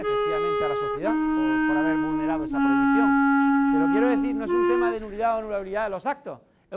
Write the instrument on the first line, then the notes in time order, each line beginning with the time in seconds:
clarinet
0.00 G#4
1.01 D#4
2.48 C#4
4.45 F4